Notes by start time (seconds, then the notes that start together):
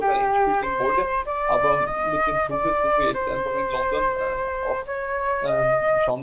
0.00 G4
0.62 C5
1.25 D5
1.86 D#5
2.49 D5
3.13 C5
4.86 C#5
5.47 D#5